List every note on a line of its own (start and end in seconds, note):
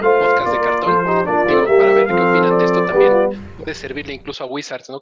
0.00 0.41 A3
0.00 1.05 F4
0.00 0.43 C5
0.00 0.43 F5
0.44 0.84 A#3
0.44 0.85 A#4
0.44 0.85 D5
0.84 1.25 F3
0.84 1.05 A4
0.84 1.26 C5
1.06 1.25 D#4
1.06 1.27 G4
1.25 1.47 A#3
1.25 1.45 D4
1.25 1.65 F4
1.25 1.65 D5
1.48 1.68 A3
1.48 1.67 C4
1.65 2.08 G3
1.65 2.08 A#3
1.65 2.07 G4
1.65 2.05 E5
2.05 2.90 F3
2.05 2.90 C4
2.05 2.89 A4
2.05 2.46 F5
2.49 3.32 D5
2.91 3.34 G3
2.91 3.32 B3
2.91 3.10 G4
3.10 3.31 F4